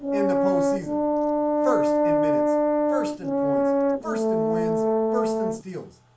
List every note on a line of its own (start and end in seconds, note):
0.00 0.80 C#4
0.81 3.20 D4
3.20 4.00 C#4
4.00 5.60 A3